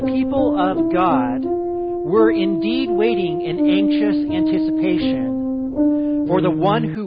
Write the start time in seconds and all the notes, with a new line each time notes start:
0.00 C4
0.36 D4
0.75 E4
1.08 C4
1.43 F4
2.15 E4
2.85 F4
3.56 D4
4.28 D#4
5.00 C4
5.75 D4
6.25 D#3